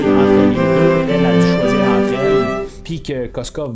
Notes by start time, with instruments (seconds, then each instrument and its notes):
0.00 cello G2, viola B3, violin D4 G4
0.53 cello E3, viola C4, violin G4 C5
1.05 cello F3, violin A4 D5
1.60 cello G3, viola B3, violin G4
2.08 cello C3, viola G3, violin E5